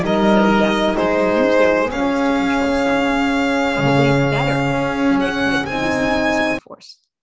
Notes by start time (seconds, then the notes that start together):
0.00 G3 D#4 A#4 D#5
0.96 G#3 G#4 C5
1.90 C#4 F5
3.78 C#3
4.71 C#4
5.19 F#5
5.65 C4 D#4 G#5